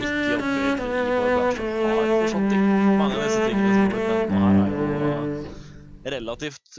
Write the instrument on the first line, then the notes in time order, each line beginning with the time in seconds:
cello
0.00 D4
0.39 C#4
0.78 B3
1.57 A3
2.32 G3
3.13 A3
3.52 G3
3.91 A3
4.29 G2
4.65 D3